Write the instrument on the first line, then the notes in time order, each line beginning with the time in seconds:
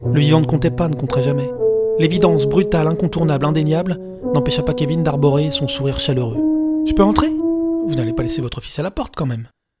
tuba
0.03 B2
1.07 B3
1.57 A3
2.12 G#3
3.16 F#3
4.22 B3
5.24 C#4
6.34 D#4
7.37 E4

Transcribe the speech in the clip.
Le vivant ne comptait pas, ne compterait jamais. L'évidence brutale, incontournable, indéniable, n'empêcha pas Kevin d'arborer son sourire chaleureux. Je peux entrer Vous n'allez pas laisser votre fils à la porte quand même.